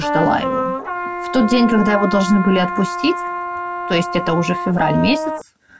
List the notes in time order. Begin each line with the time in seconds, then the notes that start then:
0.01 D4
0.39 C4
0.86 F4
4.77 D#4